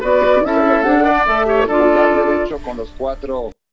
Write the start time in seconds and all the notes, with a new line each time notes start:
0.00 B3 F#4 B4 D5
0.43 C#4 E4 A4 E5
0.82 D4 F#5
1.04 D5
1.26 A3 A4 E5
1.45 G4 C#5
1.67 D4 F4 A4 D5